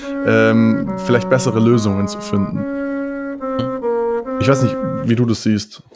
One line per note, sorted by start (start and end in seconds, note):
0.00 0.85 C#4
0.85 1.69 F#3
1.69 2.52 G#3
2.52 3.37 C#4
3.40 3.81 C4
3.81 4.23 A#3
4.23 5.06 C4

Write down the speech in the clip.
ähm, vielleicht bessere Lösungen zu finden. Hm. Ich weiß nicht, wie du das siehst.